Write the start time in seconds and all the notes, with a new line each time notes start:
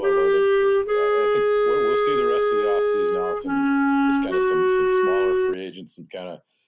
0.00 G4
0.85 G#4
3.43 C#4
4.28 F#4